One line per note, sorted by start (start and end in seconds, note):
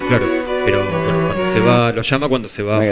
0.00 0.89 B3
0.00 0.22 D4
0.00 0.42 F#4
0.00 0.20 B4
0.22 0.44 E4
0.22 0.44 C#5
0.45 0.89 F#4
0.45 1.34 B4
0.45 0.89 D5
0.89 1.33 E3
0.89 1.34 G4
0.89 1.78 C#5
1.34 1.78 F#3
1.34 1.56 F#4
1.34 1.78 A#4
1.58 1.78 E4